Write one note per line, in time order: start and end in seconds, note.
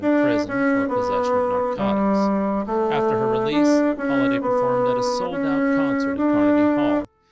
0.01 0.45 D4
0.48 0.88 C#4
0.88 1.76 B3
1.77 2.65 G3
2.66 3.51 A3
3.51 3.95 D4
3.97 4.41 C#4
4.41 5.29 B3
5.30 6.16 C#4
6.16 7.05 D4